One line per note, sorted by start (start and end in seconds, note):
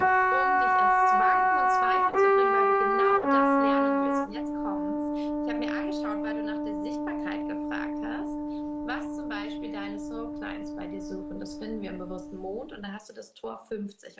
0.00 2.12 F#4
2.14 3.21 G4
3.21 4.27 C#4
4.27 12.84 D4